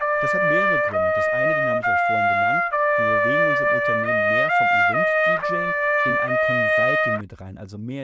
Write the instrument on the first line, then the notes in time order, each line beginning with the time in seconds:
trumpet
0.00 D5
0.92 D#5
1.82 F5
2.72 D5
4.04 D#5
4.48 F5
4.93 D#5
5.42 D5
6.27 D#5